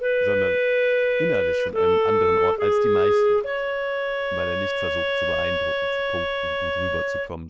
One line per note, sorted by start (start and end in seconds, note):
0.00 1.71 B4
1.73 2.57 A4
2.57 3.43 G#4
3.43 7.29 C#5